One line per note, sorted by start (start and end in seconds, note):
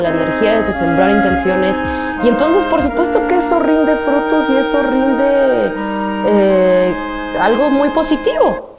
0.00 0.72 C4
0.00 0.71 D#4
0.00 2.17 G#4
0.00 0.73 D#5
0.72 1.41 C#4
0.72 1.46 C#4
0.72 1.44 F5
1.41 2.12 C4
1.41 2.89 D#4
1.41 2.18 G#5
2.15 2.87 G#3
2.15 2.88 C5
2.15 3.60 F5
2.88 3.61 A#3
2.88 3.59 D4
2.88 6.45 A#4
3.59 5.03 D#3
3.59 8.59 D#4
3.59 5.73 G5
5.05 5.74 D#4
5.73 6.45 G3
5.73 6.45 A#5
6.45 8.59 G#3
6.45 8.59 C5
6.45 8.59 G#5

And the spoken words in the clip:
la energía es de sembrar intenciones y entonces por supuesto que eso rinde frutos y eso rinde eh, algo muy positivo,